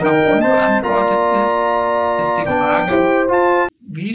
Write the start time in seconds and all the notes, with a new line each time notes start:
0.00 D#4 A#4 D#5 G5
0.25 D4
0.41 C4 C5 A5
0.82 A#3 F4 D5 A#5
2.45 B3 D4 G5
2.88 E4 G4 C5
3.28 F4 A5